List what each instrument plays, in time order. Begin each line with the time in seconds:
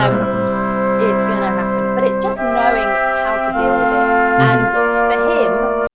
0.00 bassoon C3, clarinet G3, oboe E4, flute C5
2.36 bassoon C4, clarinet C4, oboe G4, flute E5
3.51 bassoon A3, oboe F4, flute F5
4.72 clarinet A#3, bassoon A#3, flute D5
5.28 clarinet A3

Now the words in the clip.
to um, happen. it's going to happen. But it's just knowing how to deal with it. Mm-hmm. and for him